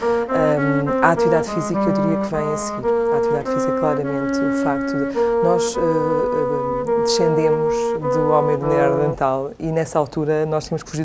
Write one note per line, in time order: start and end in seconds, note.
0.00 0.26 A#3
0.27 0.55 C4
0.55 0.84 C#4
0.85 1.14 C4
1.15 1.44 A#3
1.46 1.72 G#3
1.72 2.29 G3
2.32 2.82 G#3
2.82 3.39 A#3
3.44 4.01 C4
4.02 5.14 C#4
5.14 5.71 A#3
5.72 6.85 B3
6.85 7.99 A#3
8.01 8.58 B3
8.60 9.15 E3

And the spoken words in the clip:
Um, a atividade física, eu diria que vem a seguir. A atividade física, claramente, o facto de nós uh, uh, descendemos do homem do neandertal e nessa altura nós tínhamos que fugir